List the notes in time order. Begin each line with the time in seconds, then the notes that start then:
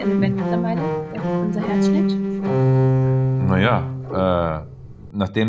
0.00 G3
0.39 F3
0.78 D#3
1.21 F3
1.64 G3
2.46 C3